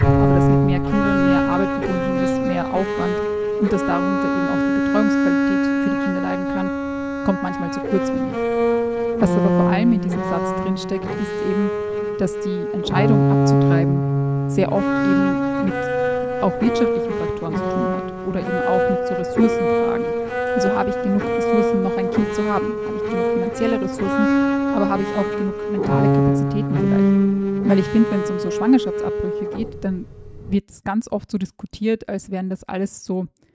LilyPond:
\new Staff \with { instrumentName = "double bass" } { \time 4/4 \tempo 4 = 65 cis4 cis'4 c'4 gis4 | cis'1~ | cis'8 c'8 ais4 f4 fis4 | gis2 cis2 |
cis'4 b4 ais8 gis8 fis4 | b4 ais4 b4 ais4 | gis4 ais8 c'8 cis'4 gis4 | cis4 g4 gis2 | }